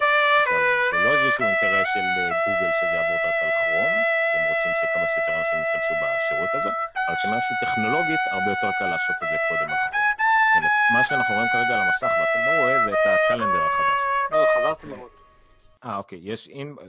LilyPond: \new Staff \with { instrumentName = "trumpet" } { \time 4/4 \tempo 4 = 130 d''4 b'4 d''4 e''4 | fis''4 e''2.~ | e''1~ | e''2. fis''4~ |
fis''1 | e''4 fis''8 gis''8 a''4 gis''4 | fis''2 e''2 | dis''4 cis''2 dis''4 | }